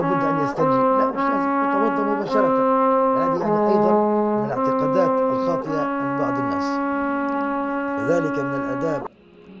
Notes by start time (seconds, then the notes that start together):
0.00 C#4
0.59 C4
1.13 C#4
2.26 C4
3.43 G#3
4.51 C4
5.64 C#4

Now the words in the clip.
بد أن يستنجي. لا مش لازم يتوضأ مباشرة. فهذه يعني أيضا من الاعتقادات الخاطئة عند بعض الناس. كذلك من الأداب